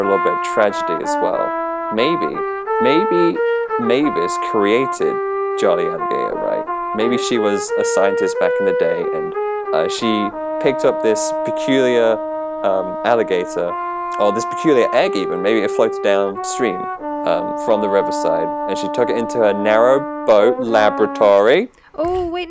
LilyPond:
\new Staff \with { instrumentName = "trombone" } { \time 4/4 \tempo 4 = 90 f'4 e'8 d'8 e'4 f'8 g'8 | a'4 ais'8 a'16 g'16 f'4. g'8~ | g'4 f'8 dis'8 f'8 g'8 gis'8 ais'8~ | ais'8 b'4 g'8 gis'8 g'8 f'8 dis'8~ |
dis'1~ | dis'8 f'2 g'4.~ | g'8 fis'4 d'2~ d'8~ | d'2~ d'8 b8 cis'4 | }